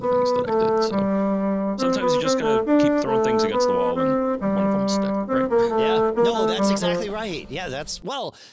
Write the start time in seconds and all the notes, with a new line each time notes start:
0.00 B3
0.45 A3
0.90 G3
1.77 C4
1.99 B3
2.23 C4
2.41 A3
2.65 D4
3.06 A3
3.51 B3
3.94 C4
4.40 G3
5.27 C4
5.49 A#3
5.69 A3
6.15 A#3
6.32 A3
6.57 G3
6.80 F3